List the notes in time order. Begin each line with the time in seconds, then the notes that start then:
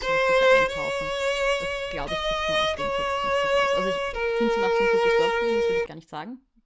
0.02 C5
0.68 C#5
2.07 D#5
2.77 C#5
4.13 A#4